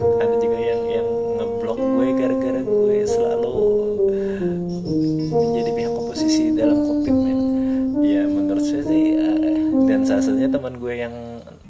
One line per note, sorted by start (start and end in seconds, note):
0.00 1.76 A#3
1.76 2.64 C4
2.64 3.07 G#3
3.07 3.51 A#3
3.54 3.96 G#3
3.96 4.39 G3
4.39 4.83 F3
4.85 5.29 D#3
5.31 6.16 A#3
6.16 6.60 D#4
6.61 7.05 D4
7.06 7.93 C4
7.93 8.82 D4
8.84 9.71 D#4
9.71 10.58 C4